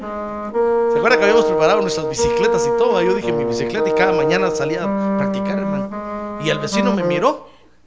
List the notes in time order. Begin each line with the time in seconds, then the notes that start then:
0.00 G#3
0.52 A#3
1.07 D#3
2.16 A#3
3.20 A#2
3.75 D#3
4.81 G3
5.90 G#3
6.71 G3
6.98 F3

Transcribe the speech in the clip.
¿Se acuerda que habíamos preparado nuestras bicicletas y todo? Yo dije mi bicicleta y cada mañana salía a practicar, hermano. Y el vecino me miró